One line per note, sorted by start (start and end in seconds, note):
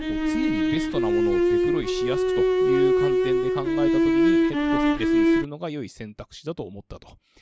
0.00 0.91 D#4
0.92 1.83 F4
1.83 3.64 F#4
3.64 4.52 E4
4.52 4.98 D4
4.98 5.44 E4